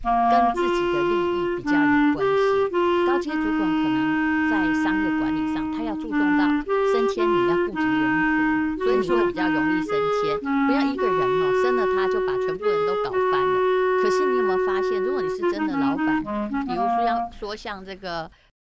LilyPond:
\new Staff \with { instrumentName = "clarinet" } { \time 4/4 \tempo 4 = 111 ais4 f'2 d'4 | g'4 f'4 dis'2~ | dis'2.~ dis'16 d'8.~ | d'16 g'4 f'4 dis'4.~ dis'16~ |
dis'16 fis'8 f'8 dis'4 gis'4 cis'8.~ | cis'16 fis'2. gis'8.~ | gis'16 fis'2.~ fis'8.~ | fis'8 f'16 dis'16 cis'8 dis'8 gis8 cis'16 b16 ais4 | }